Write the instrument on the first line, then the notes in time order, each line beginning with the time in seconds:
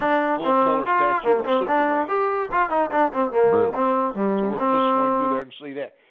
trombone
0.00 D4
0.44 C4
0.85 F4
1.23 A#3
1.44 C4
1.67 D4
2.08 G4
2.51 F4
2.69 D#4
2.91 D4
3.13 C4
3.31 A#3
3.74 C4
4.14 G3
4.58 C4